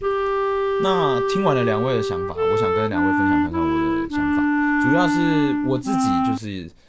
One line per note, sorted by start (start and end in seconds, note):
0.01 2.34 G4
2.34 2.90 A4
2.90 3.49 D4
3.49 4.08 E4
4.09 5.82 D4
5.82 6.38 C4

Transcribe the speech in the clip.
那听完了两位的想法，我想跟两位分享看看我的想法。主要是我自己就是